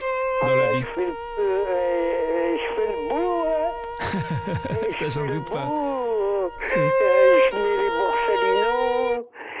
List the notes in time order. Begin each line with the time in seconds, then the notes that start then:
0.00 C5
0.81 A#4
6.69 C5
7.50 A#4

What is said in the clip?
dans la ben, vie je fais, le, euh, je fais le bout, hein. Ça, j'en doute pas. Euh, je mets les borsalinos,